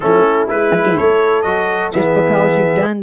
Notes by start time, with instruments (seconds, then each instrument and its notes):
0.00 tuba A3, trombone C#4, horn E4, trumpet A4
0.47 tuba G#3, trombone E4, trumpet B4
0.96 tuba A3, horn A4, trumpet C#5
1.42 tuba F#3, trombone F#4, trumpet D#5
1.92 tuba E3, trombone B3, horn G#4, trumpet E5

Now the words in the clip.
do it again. Just because you've done